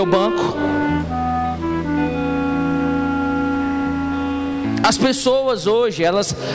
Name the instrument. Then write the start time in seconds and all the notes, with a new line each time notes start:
clarinet
0.00 F4
0.52 D4
1.05 B3
1.58 E4
1.83 D4
2.10 C#4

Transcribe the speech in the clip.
é o banco. As pessoas hoje, elas